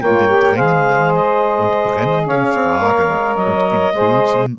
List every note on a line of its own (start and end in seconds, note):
0.00 0.57 A#3
0.00 0.27 F4
0.00 0.54 C#5
0.00 0.56 G5
0.27 0.54 G4
0.54 2.25 G#3
0.54 2.79 G#4
0.54 2.23 C5
0.54 1.12 F5
1.14 2.26 D#5
2.25 2.54 C#4
2.25 3.94 C#5
2.25 3.35 F5
2.54 2.79 C4
2.79 3.07 A#3
2.79 3.93 A#4
3.08 3.36 G#3
3.35 3.92 F#3
3.35 4.46 D#5
3.93 4.46 G#3
3.93 4.46 G#4
3.93 4.46 C5